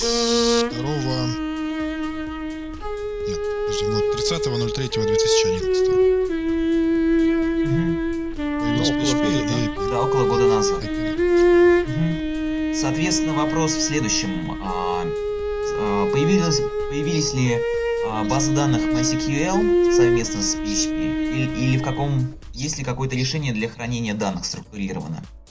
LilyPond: \new Staff \with { instrumentName = "viola" } { \time 4/4 \tempo 4 = 86 ais4 dis'2. | gis'2. a'4 | fis'4 e'2. | d'2 g'4. dis'8 |
f'4 dis'2.~ | dis'4 gis'2.~ | gis'4 ais'4 dis'2 | f'4 dis'2. | }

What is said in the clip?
второго... Нет, подожди, вот, 30.03.2011. Угу. Появился ну, PHP года, и да? API. Да, около года назад. API. Угу. Соответственно, вопрос в следующем. А, а, появились, появились ли базы данных MySQL совместно с PHP? Или, или в каком есть ли какое-то решение для хранения данных структурировано?